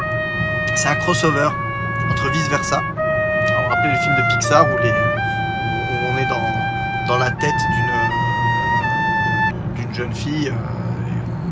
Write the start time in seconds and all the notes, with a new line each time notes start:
0.00 D#5
1.48 C#5
2.96 D#5
3.69 F5
4.42 D5
5.16 G5
7.38 A5
8.10 A#5
8.82 A5